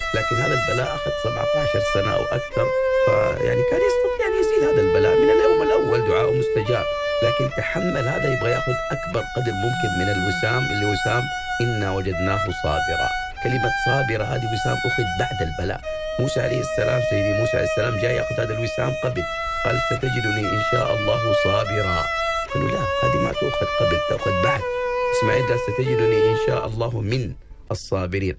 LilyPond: \new Staff \with { instrumentName = "violin" } { \time 4/4 \tempo 4 = 72 e''4 d''2 c''4 | b'4 a'2. | d''4 e''2 fis''4~ | fis''2~ fis''8 e''8 fis''4 |
g''4 fis''2 dis''4~ | dis''2. e''4 | fis''8 e''8 d''4 e''4 cis''4 | d''4 cis''8 b'4. a'4 | }